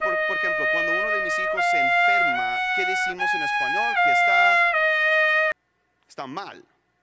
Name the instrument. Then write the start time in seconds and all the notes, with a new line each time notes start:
trumpet
0.00 D#5
1.56 F5
2.33 F#5
3.18 G#5
3.95 F5
4.73 D#5